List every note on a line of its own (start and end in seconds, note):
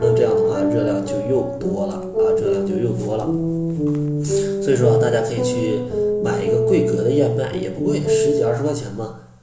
0.00 0.52 A3
0.53 1.05 D4
1.05 1.59 C#4
1.62 2.14 F#3
2.14 2.41 A3
2.43 2.67 G3
2.67 3.21 F#3
3.23 3.76 E3
3.76 4.28 D3
4.28 4.80 G3
4.80 5.34 A3
5.36 5.89 B3
5.90 6.43 G#3
6.43 7.50 A3
7.52 7.77 F#3
7.77 8.04 D3
8.04 8.57 A3